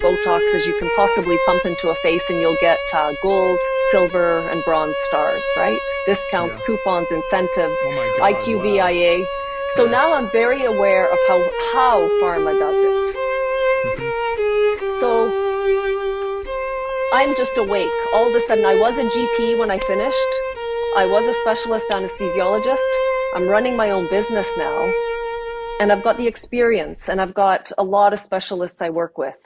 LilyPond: \new Staff \with { instrumentName = "violin" } { \time 4/4 \tempo 4 = 73 gis'4 ais'8 c''8 cis''2 | c''4 cis''2. | c''2. cis''4~ | cis''4 c''4 ais'8 gis'8 g'4 |
c''4 ais'8 gis'8 g'2 | c''4. ais'4 a'8 ais'4 | c''4 ais'2 c''4~ | c''4 ais'2. | }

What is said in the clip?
Botox as you can possibly pump into a face, and you'll get uh, gold, silver, and bronze stars, right? Discounts, yeah. coupons, incentives, oh IQVIA. Wow. So yeah. now I'm very aware of how how pharma does it. Mm-hmm. So I'm just awake. All of a sudden, I was a GP when I finished. I was a specialist anesthesiologist. I'm running my own business now and I've got the experience and I've got a lot of specialists I work with.